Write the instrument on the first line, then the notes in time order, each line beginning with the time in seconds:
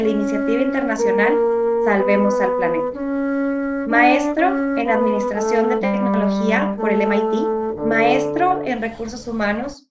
bassoon
0.00 C#4
0.97 A#3
1.95 B3
2.93 C#4
3.88 D4
4.35 C#4
4.84 B3
5.33 A3
5.80 G3
6.76 A3
7.76 D3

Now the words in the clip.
la iniciativa internacional Salvemos al Planeta. Maestro en Administración de Tecnología por el MIT maestro en recursos humanos